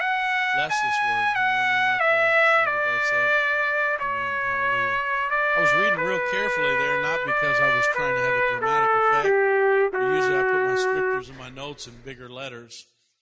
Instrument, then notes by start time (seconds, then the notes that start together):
trumpet
0.00 F#5
0.69 G#5
1.35 F#5
2.00 E5
2.66 D5
3.99 C#5
5.30 D5
5.97 B4
7.27 D5
7.94 B4
8.61 A4
9.24 G4
9.93 F#4